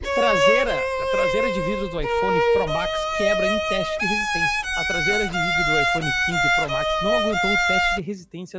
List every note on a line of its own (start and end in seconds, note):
0.04 0.66 C#5
0.66 1.99 C5
2.02 2.67 A#4
2.67 3.98 D#5
3.98 4.63 G#5
4.63 5.29 F#5
5.32 5.99 F5
6.02 6.32 F#5
6.32 6.65 F5
6.68 7.32 D#5
7.32 7.98 F5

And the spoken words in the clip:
Traseira, a traseira de vidro do iPhone Pro Max quebra em teste de resistência. A traseira de vídeo do iPhone 15 Pro Max não aguentou o teste de resistência